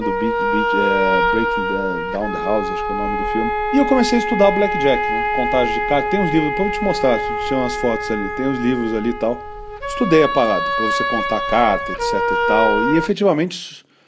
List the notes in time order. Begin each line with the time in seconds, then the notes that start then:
0.00 A#4
2.19 G#4
9.80 C#5
11.98 A#4